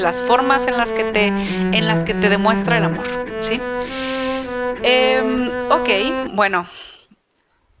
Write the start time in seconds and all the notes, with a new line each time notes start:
0.00 B3
0.83 A3
1.16 G3
1.48 F#3
1.77 E3
2.08 F#3
2.36 G3
2.65 E3
2.96 B3
3.29 A3
3.57 B3
3.88 C4
4.45 B3
4.78 A3
5.38 B3
5.98 C4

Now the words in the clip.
las formas en las que te, en las que te demuestra el amor, ¿sí? Em, ok, bueno,